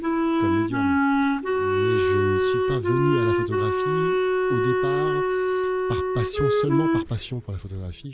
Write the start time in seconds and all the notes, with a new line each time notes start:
0.00 E4
0.69 C#4
1.43 F#4
2.81 F4
3.48 F#4
6.33 G#4
6.67 E4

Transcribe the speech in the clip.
comme médium. Mais je ne suis pas venu à la photographie au départ par passion, seulement par passion pour la photographie.